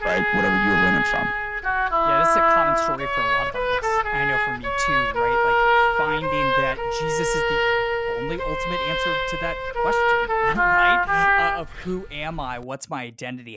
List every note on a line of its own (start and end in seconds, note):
0.00 1.62 G#4
1.63 1.90 F#4
1.90 2.98 E4
2.98 3.52 C#5
3.54 3.81 B4
3.82 4.04 A4
4.04 4.58 G#4
4.63 5.14 C#5
5.14 6.21 A#4
6.21 6.75 C5
6.77 8.38 A#4
8.38 9.73 C5
9.74 10.28 A#4
10.28 10.55 A4
10.55 11.06 F4
11.06 11.60 G4